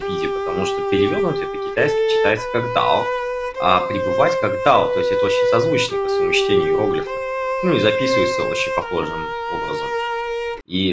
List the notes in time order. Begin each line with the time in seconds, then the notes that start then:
0.00 G4
1.76 A4
2.36 B4
3.54 C5
4.72 B4
5.89 G4
7.06 C5
8.81 A#4